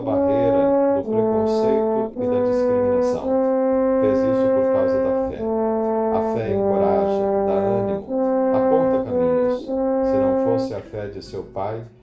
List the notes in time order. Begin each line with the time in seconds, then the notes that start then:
0.00 C#4
1.04 A3
2.15 B3
3.20 C4
5.35 A3
6.43 G3
8.07 C4
9.07 B3
9.66 C4